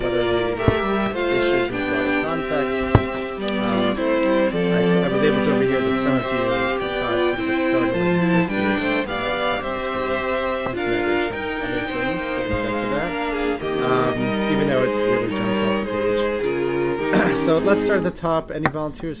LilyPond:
<<
  \new Staff \with { instrumentName = "violin" } { \time 4/4 \tempo 4 = 106 d''4 e''4 f''4 g''4 | e''2 d''4 c''4 | d''2 e''4. f''8 | g''2 a''4 g''4 |
f''4 e''2 f''4 | g''2 f''2 | dis''2 c''4 cis''4 | c''4 ais'2 gis'4 | }
  \new Staff \with { instrumentName = "violin" } { \time 4/4 ais'2 c''4 g'4~ | g'2~ g'8 f'8 e'4 | a'4 g'2 c''4 | d''4 c''2 b'8 c''8 |
d''4 c''2 ais'4~ | ais'4 c''2 ais'8 gis'8 | g'4 ais'4 gis'4 ais'4 | gis'2 g'4 dis'4 | }
  \new Staff \with { instrumentName = "viola" } { \time 4/4 f'4 g'4 f'4 d'4 | c'2 b4 c'4~ | c'4 b4 c'4 g'4~ | g'8 f'8 e'4 f'8 e'8 d'4 |
g'2. f'4 | dis'2. d'4 | ais4 dis'2.~ | dis'4 f'4 dis'8 cis'8 c'4 | }
  \new Staff \with { instrumentName = "cello" } { \time 4/4 ais4 a8 g8 a4 b4 | c'2 g4 a8 g8 | f4 g4 c4 c'4 | b4 c'4 f4 g8 a8 |
b4 c'2 d'4 | dis'8 d'8 c'8 ais8 gis4 ais4 | dis4 g4 gis4 g4 | gis4 cis4 dis4 gis,4 | }
>>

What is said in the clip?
what are the issues in the broader context. Um, I, I was able to overhear that some of you caught sort of a startling association that you might find between this medrash and other things, but we'll get to that, um, even though it really jumps off the page. so let's start at the top. Any volunteers